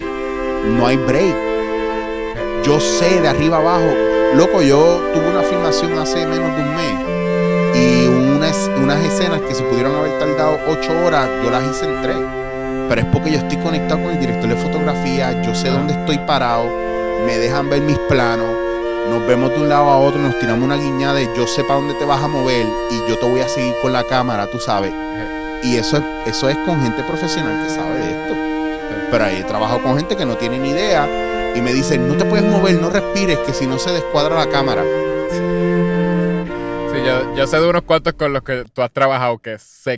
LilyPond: <<
  \new Staff \with { instrumentName = "violin" } { \time 4/4 \tempo 4 = 51 c''2 d''4 c''4 | d''4 e''4 d''2 | e''2. f''4~ | f''2. cis''4 |
d''4 g''8 ais''2~ ais''8~ | ais''4 g''2.~ | g''2 f''4 dis''4 | d''8 c''2~ c''8 ais'4 | }
  \new Staff \with { instrumentName = "violin" } { \time 4/4 g'4 a'4 b'4 a'4 | g'4. c''4. b'4 | c''4 g'2 a'4~ | a'2 c''4 ais'4~ |
ais'4 cis''16 dis''16 cis''4. d''4~ | d''4 ais'2.~ | ais'4 c''2 a'4 | ais'2 a'4 f'4 | }
  \new Staff \with { instrumentName = "viola" } { \time 4/4 e'2 f'4 e'4 | d'4 c'4 a'4 g'4~ | g'4 c'2.~ | c'2 f'2~ |
f'1~ | f'4 dis'2.~ | dis'2 f'2~ | f'4 g'4 f'8 dis'8 d'4 | }
  \new Staff \with { instrumentName = "cello" } { \time 4/4 c'4 a4 gis4 a4 | b4 c'4 f4 g4 | c4 c'4 c4 f4~ | f2 a4 ais4~ |
ais1~ | ais4 dis'2 dis4 | dis'8 d'8 c'8 ais8 a4 f4 | ais4 dis4 f4 ais,4 | }
>>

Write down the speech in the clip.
no hay break. Yo sé de arriba abajo. Loco, yo tuve una filmación hace menos de un mes y unas, unas escenas que se pudieron haber tardado ocho horas, yo las hice en tres. Pero es porque yo estoy conectado con el director de fotografía, yo sé dónde estoy parado, me dejan ver mis planos, nos vemos de un lado a otro, nos tiramos una guiñada de yo sé para dónde te vas a mover y yo te voy a seguir con la cámara, tú sabes. Y eso es, eso es con gente profesional que sabe de esto. sí, sí. Pero ahí he trabajado con gente que no tiene ni idea y me dicen, no te puedes mover, no respires, que si no se descuadra la cámara. Sí, yo, yo sé de unos cuantos con los que tú has trabajado que sé